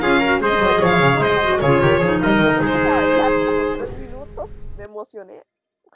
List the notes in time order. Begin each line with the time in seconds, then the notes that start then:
0.00 C#4 F4 G#4 F5
0.19 F#4 A#4
0.40 G#3 G#4 C5 D#5
0.59 F#3
0.80 F3 C#5 F5
0.99 C#3
1.19 G#3 C5 D#5
1.42 F#4
1.60 C#3 F4 G#4 C#5
1.81 D#3 G4
1.99 F3 D#4 G#4
2.22 G3 A#4 D#5
2.39 D#3
2.61 G#3 G#4 C5